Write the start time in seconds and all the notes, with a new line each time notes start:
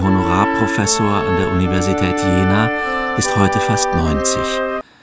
0.00 C#4 E4 A4 A5
0.81 A3 A4 C#5
1.62 D4 D5 F#5
2.83 C4
3.21 B3 G4 G5
4.03 C4 C5 D#5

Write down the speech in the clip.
Honorarprofessor an der Universität Jena ist heute fast 90.